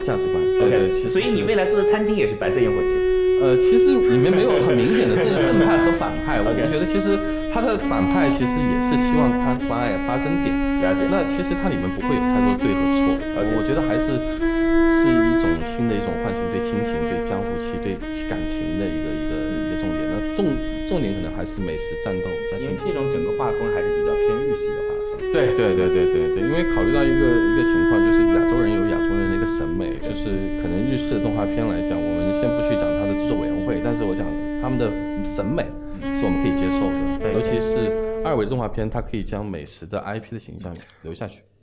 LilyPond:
\new Staff \with { instrumentName = "viola" } { \time 4/4 \tempo 4 = 50 fis'4 gis'4 fis'2~ | fis'8 e'8 dis'4. cis'8 b4 | cis'2 b8 cis'8 dis'4 | e'4 ais2 dis'4~ |
dis'2 ais'4 gis'4~ | gis'4 fis'4 e'2~ | e'4 d'2.~ | d'2 cis'4 a4 | }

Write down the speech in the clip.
价值观。对 OK，对，所以你未来做的餐厅也是白色烟火气。呃，其实里面没有很明显的正正派和反派，我我觉得其实他的反派其实也是希望他关爱发生点。了解。那其实它里面不会有太多的对和错我觉得还是是一种新的一种唤醒对亲情、对江湖气、对感情的一个一个、一个重点。那重重点可能还是美食、战斗加因为亲情。这种整个画风还是比较偏日系的画风。对对对对对对，因为考虑到一个一个情况，就是亚洲人有亚洲人的一个审美，就是可能日式的动画片来讲，我们先不去讲它的制作委员会，但是我想他们的审美 是我们可以接受的，对尤其是二维动画片，它可以将美食的 IP 的形象留下去。